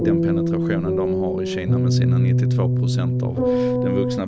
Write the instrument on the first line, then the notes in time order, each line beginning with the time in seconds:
tuba
0.00 E3
0.83 F#3
1.67 B2
3.36 B3